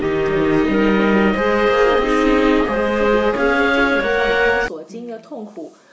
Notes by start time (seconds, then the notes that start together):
0.00 D#3 D#4 G4 D#5
0.67 G3 A#4
1.34 G#3 G#4 C5
1.67 A#3
1.98 C4 D#4 G#4
2.65 G#3 G#4 C5
3.33 C#4 C#5 F5
4.00 A#3 A#4 F#5